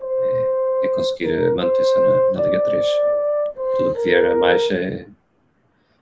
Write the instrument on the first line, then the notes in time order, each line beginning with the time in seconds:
horn
0.00 C5
1.22 A#4
1.59 C5
2.35 D5
3.56 C5
3.94 A#4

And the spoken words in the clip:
É, é conseguir a manutenção na, na, Liga 3. Tudo o que vier a mais é,